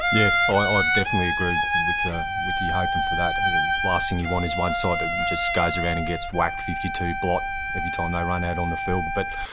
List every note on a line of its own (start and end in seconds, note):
0.00 0.53 F5
0.54 1.04 F#5
1.04 2.10 G#5
2.12 4.22 G5
4.23 6.32 F5
6.32 9.45 G5